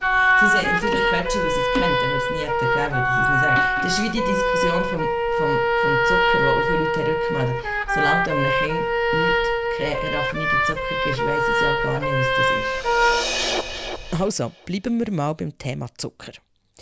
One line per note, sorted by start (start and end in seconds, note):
0.01 0.62 F#4
0.62 0.81 G#4
0.81 1.22 A#4
1.24 2.47 B4
2.47 2.88 A#4
2.91 4.15 F#4
4.15 4.97 B4
4.97 7.63 A#4
7.63 7.84 G#4
7.87 8.28 G4
8.28 8.68 C5
8.68 9.92 A#4
9.92 10.33 C5
10.33 10.75 D5
10.75 11.16 C5
11.17 11.99 A#4
12.01 12.83 C5
12.84 13.25 A#4